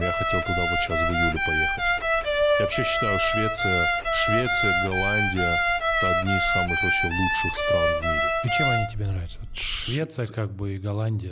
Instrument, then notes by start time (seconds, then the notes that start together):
violin
0.00 E5
0.44 F5
0.89 E5
1.12 F5
1.35 G5
1.78 F5
2.01 E5
2.24 D5
2.71 E5
3.57 F5
4.04 E5
4.44 F5
4.90 G5
5.36 F5
5.80 E5
6.25 F5
6.67 G5
7.10 A5
7.56 D5
8.01 E5
8.47 F5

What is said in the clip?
Я хотел туда вот сейчас в июле поехать. Я вообще считаю, Швеция, Швеция, Голландия– это одни из самых вообще лучших стран в мире. И чем они тебе нравятся? Вот Швеция как бы и Голландия.